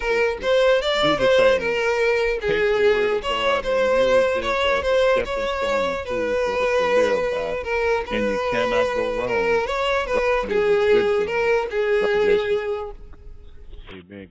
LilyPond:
\new Staff \with { instrumentName = "violin" } { \time 4/4 \tempo 4 = 149 ais'4 c''4 d''4 c''4 | ais'2 gis'2 | cis''4 c''2 cis''4 | c''4 cis''2 b'4~ |
b'2. ais'4 | b'2. ais'4 | cis''4 b'4 gis'2 | ais'4 gis'2. | }